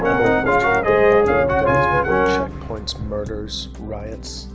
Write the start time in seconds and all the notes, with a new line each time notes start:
0.00 A#3 C#4 A#4 F#5
0.22 C4 D#4
0.43 C#4 F4 G#4 F5
0.62 F#4 A#4
0.82 G#3 G#4 C5 D#5
1.26 C#4 C#5 F5
1.48 F#4 F#5
1.65 C#3 F4 G#5
1.90 B4
2.03 F#3 C#4 A#4 F#5